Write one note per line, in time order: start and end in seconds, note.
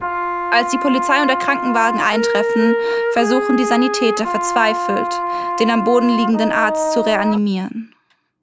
0.00 2.11 F4
2.11 3.16 A#4
3.16 4.22 G#4
4.23 6.33 F4
6.33 7.38 D#4